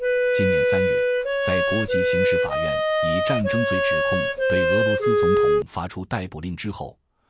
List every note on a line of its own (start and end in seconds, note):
0.00 1.24 B4
1.24 1.87 C#5
1.88 2.48 B4
2.48 3.42 D#5
3.43 4.37 C#5
4.37 5.00 C5
5.00 5.62 G#4